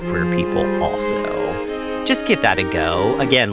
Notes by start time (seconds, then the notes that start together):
0.00 F3 F4 G#4 C5
0.46 G3
0.85 G#3 D#4
1.28 A#3
1.67 C4 D#5
2.12 C#4
2.51 D#4 G4 A#4
2.94 D#3 C#4